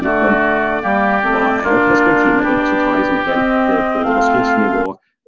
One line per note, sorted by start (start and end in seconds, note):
0.00 0.83 D3
0.00 0.80 A3
0.00 0.82 F#4
0.00 3.24 D5
0.80 1.22 G3
0.80 1.21 A#3
0.80 1.62 G4
1.22 1.63 A3
1.22 1.62 C4
1.62 2.43 A#3
1.62 3.26 D4
1.62 2.42 F4
2.42 3.24 B3
2.42 4.04 G4
3.25 4.03 C4
3.25 4.86 C4
3.25 4.03 D#5
4.03 4.84 A3
4.03 4.86 F4
4.03 4.84 F5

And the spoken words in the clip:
litt om hva er perspektivmeldingen? Altså ta liksom helt på overskriftsnivå.